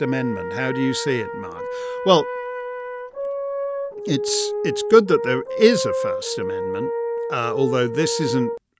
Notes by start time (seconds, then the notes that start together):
0.00 A#4
1.55 B4
3.13 C#5
3.92 G#4
5.05 A#4
5.45 C5
6.22 A#4
7.41 A4
7.80 A#4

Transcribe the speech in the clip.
Amendment? How do you see it, Mark? Well, it's it's good that there is a First Amendment, uh, although this isn't